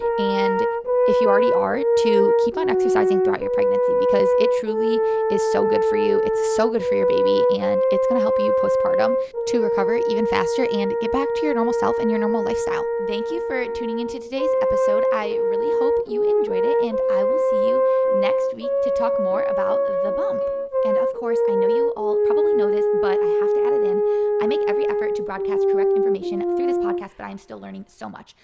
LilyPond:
\new Staff \with { instrumentName = "horn" } { \time 4/4 \tempo 4 = 71 ais'4 b'4 ais'4 fis'4 | b'4. a'2~ a'8 | b'4 c''2 ais'4~ | ais'1~ |
ais'4 c''4 ais'4 gis'8 ais'8 | c''2 cis''2~ | cis''8 c''8 ais'4 gis'2~ | gis'2 g'4 f'4 | }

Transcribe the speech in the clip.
And if you already are, to keep on exercising throughout your pregnancy because it truly is so good for you. It's so good for your baby, and it's gonna help you postpartum to recover even faster and get back to your normal self and your normal lifestyle. Thank you for tuning into today's episode. I really hope you enjoyed it, and I will see you next week to talk more about the bump. And of course, I know you all probably know this, but I have to add it in. I make every effort to broadcast correct information through this podcast, but I am still learning so much.